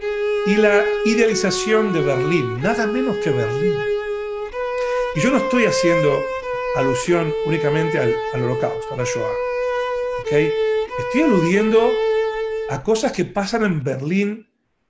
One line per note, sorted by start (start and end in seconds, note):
0.00 1.28 G#4
1.30 2.58 F#4
2.60 4.51 G#4
4.52 5.15 B4
5.15 6.42 C5
6.42 7.06 B4
7.09 8.98 A4
8.98 10.24 B4
10.24 10.88 A4
10.89 11.53 B4
11.53 12.80 A4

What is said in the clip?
y la idealización de Berlín, nada menos que Berlín. Y yo no estoy haciendo alusión únicamente al, holocausto, a la Shoah. Estoy aludiendo a cosas que pasan en Berlín